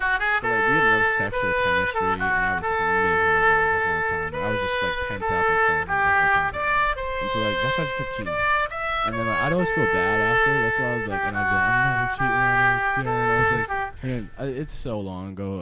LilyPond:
\new Staff \with { instrumentName = "oboe" } { \time 4/4 \tempo 4 = 138 fis'8 gis'8 a'2 b'4~ | b'8 a'8 fis'4 a'2~ | a'2 b'2 | a'4. g'4. d''4 |
c''2. d''4 | e''4 cis''4 a'2~ | a'4. g'8 fis'2 | g'2 a'4. g'8 | }